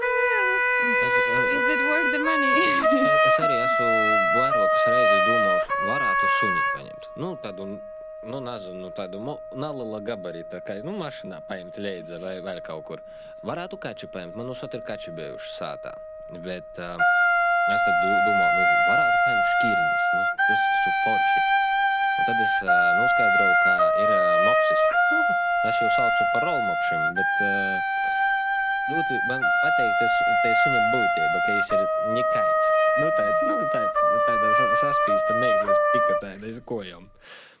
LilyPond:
\new Staff \with { instrumentName = "trumpet" } { \time 4/4 \tempo 4 = 53 b'2 cis''8 dis''8 e''4 | dis''4 cis''4 dis''2~ | dis''1~ | dis''2. f''4~ |
f''2 g''2 | f''4 dis''4 f''2 | g''2 f''2 | dis''2 d''4 dis''8 d''8 | }